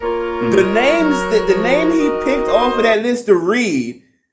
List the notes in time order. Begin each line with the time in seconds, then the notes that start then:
0.00 A#3 F4 A#4 C#5
0.50 G#3
0.99 F#3 F#4
1.46 F3
1.97 D#3 D#5
2.46 C5